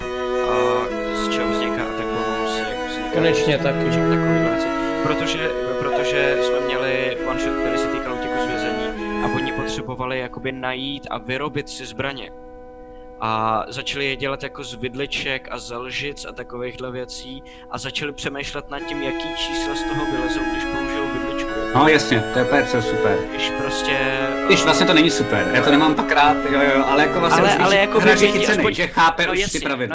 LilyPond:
<<
  \new Staff \with { instrumentName = "violin" } { \time 4/4 \tempo 4 = 67 dis''4 e''4 fis''2 | e''2 dis''2 | e''4 fis''4 gis''4 fis''4~ | fis''1~ |
fis''1~ | fis''4 gis''2. | fis''2 gis''4 e''4 | fis''4 e''2 dis''4 | }
  \new Staff \with { instrumentName = "violin" } { \time 4/4 b'2 cis''4 b'8 a'8 | gis'4 ais'4 b'2~ | b'16 gis'8. b'2.~ | b'1~ |
b'1~ | b'2. cis''4~ | cis''4 b'8 a'8 gis'2~ | gis'2 g'4 gis'4 | }
  \new Staff \with { instrumentName = "viola" } { \time 4/4 fis'4 e'2 dis'4 | e'2 fis'2 | e'4 dis'4 e'4 dis'4~ | dis'1~ |
dis'1~ | dis'4 e'2.~ | e'4 dis'2 cis'4 | dis'4 cis'8 c'8 ais4 c'4 | }
  \new Staff \with { instrumentName = "cello" } { \time 4/4 b4 gis4 a4 b4 | e4 cis'4 b2 | cis'4 b8 a8 gis8 a8 b4~ | b1~ |
b1~ | b4 e'4 dis'4 cis'4 | a4 b4 c'4 cis'4 | c'4 cis'4 cis4 gis4 | }
>>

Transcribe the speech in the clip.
a z čeho vzniká attack bonus, jak vzniká Konečně prostě taky. a takovéhle věci. Protože, protože jsme měli one shot, který se týkal útěku z vězení a oni potřebovali jakoby najít a vyrobit si zbraně a začali je dělat jako z vidliček a z lžic a takovýchhle věcí a začali přemýšlet nad tím, jaký čísla z toho vylezou, když použijou vidličku. Jako no jasně, to je úplně super. Když prostě... Když uh, vlastně to není super, já to nemám pak rád, jo, jo, ale jako vlastně ale, ale jako hráč chycený, aspoň, že chápe no, už jasně, ty pravidla.